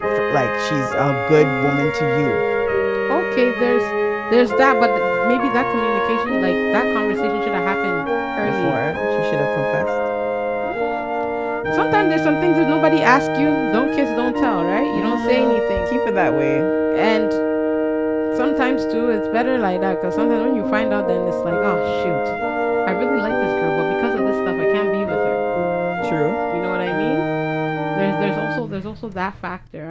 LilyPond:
<<
  \new Staff \with { instrumentName = "trumpet" } { \time 4/4 \tempo 4 = 67 dis''4 f''2 dis''4~ | dis''4 f''4 cis''4 dis''4 | f''4 g''4 gis''4 f''4~ | f''4 g''2~ g''8 gis''8 |
ais''2 g''2~ | g''1 | f''2 g''4 dis''4 | f''2 g''2 | }
  \new Staff \with { instrumentName = "horn" } { \time 4/4 c''4 cis''2.~ | cis''4 c''4 ais'4 gis'4~ | gis'4 ais'4 c''2 | ais'1~ |
ais'4 d''4 dis''2~ | dis''2 ais'4 c''4~ | c''4 ais'8 gis'8 g'2 | c''4 ais'2. | }
  \new Staff \with { instrumentName = "trombone" } { \time 4/4 gis'2 ais'2 | gis'4 f'2 dis'4 | cis'2 dis'2 | d'4 dis'2. |
f'4 ais'2.~ | ais'2 dis'2~ | dis'4 d'2 dis'4~ | dis'4 d'4 dis'4 d'4 | }
  \new Staff \with { instrumentName = "tuba" } { \time 4/4 gis4 cis'8 c'8 ais8 gis8 g4 | gis4 a4 ais4 c'4 | cis'4 ais4 gis2 | ais4 dis2 dis'4 |
d'4 ais4 dis'2~ | dis'2~ dis'8 d'8 c'8 ais8 | gis4 ais4 b4 c'8 g8 | gis8 f8 ais4 dis2 | }
>>